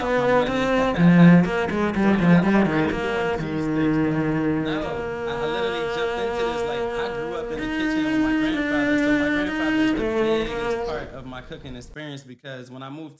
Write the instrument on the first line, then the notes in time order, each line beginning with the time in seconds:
cello
0.00 B3
0.47 C4
0.97 F3
1.44 A#3
1.70 G#3
1.94 G3
2.19 F3
2.43 G3
2.65 D#3
2.90 A#3
3.39 D#3
4.81 A#3
7.58 D#4
8.53 D4
9.46 D#4
9.97 A3
10.46 A#3